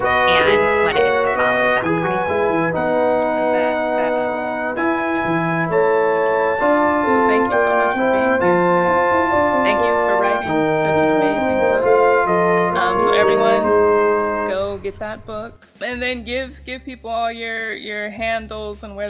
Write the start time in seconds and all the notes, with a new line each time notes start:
0.00 B3 F#4 B4 D#5
0.45 G#3 G#4 E5
0.91 A#3 F#4 C#5 F#5
1.26 E5
1.34 B3 B4 D#5
1.82 E3 G#4 G#5
2.03 F#3 F#4
2.28 G#3 E4
2.49 E3
2.72 B3 D#4 F#5
4.76 E4 G#5
5.24 E3
5.68 A3 C#5 A5
6.59 D4 F4 D5
7.04 C4 A4
7.48 A#3 D5 G5
7.94 C4 E4 C5
8.39 F3 F4 A5
8.87 F4
9.11 E4
9.29 D4 D5
9.52 C4
9.77 A#3
10.22 G5
10.44 D#3 D#4 A#4
10.93 D#4
11.14 D4
11.36 C4 C5
11.58 A#3
11.81 A3 F4 F5
12.25 F3 A4 D#5
12.71 A#3 A#4 C#5
12.96 G#3
13.20 G3 D#4
13.62 G#3 G#4 C5